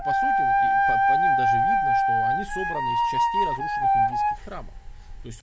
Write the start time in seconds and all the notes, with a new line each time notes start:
0.00 G5
2.47 G#5
2.74 A#5
3.58 G#5
3.82 G5
4.10 G#5